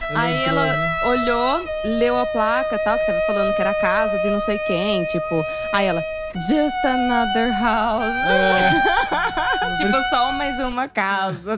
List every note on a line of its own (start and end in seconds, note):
0.01 1.65 E5
1.65 6.33 D#5
6.35 7.98 F#5
7.98 9.08 G5
9.08 10.73 F#5